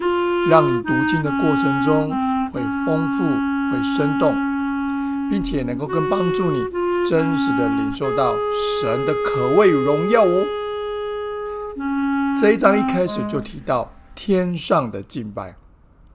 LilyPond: \new Staff \with { instrumentName = "clarinet" } { \time 4/4 \tempo 4 = 143 f'2 dis'4 cis'4~ | cis'4 c'4 cis'2~ | cis'1~ | cis'2 fis'2 |
f'4 cis'2 gis'4~ | gis'1~ | gis'1 | cis'2 c'4 gis4 | }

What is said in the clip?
让你读经的过程中会丰富、会生动，并且能够更帮助你真实的领受到神的可畏与荣耀哦。这一章一开始就提到天上的敬拜，